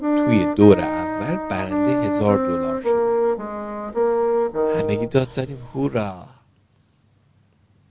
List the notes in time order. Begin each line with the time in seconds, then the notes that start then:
0.00 D4
0.59 D#4
1.68 D4
2.26 C4
2.83 A#3
3.37 G#3
3.93 A#3
4.53 D#3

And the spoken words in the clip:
توی دور اول برنده هزار دلار شده. همگی داد زدیم. هورا.